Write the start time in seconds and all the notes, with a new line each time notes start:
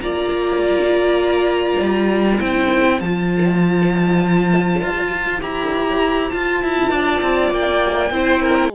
0.00 A#3 F4 D5 A#5
1.79 G3
2.39 C4 E4 C5 G5
3.00 F3 A5
3.06 F4
4.81 F4
5.40 E4 G4 A#5
6.29 F4 A5
6.63 E4
6.90 D4 D5
7.21 C4
7.50 A#3 G5
8.10 C4 E4 C5
8.42 A#4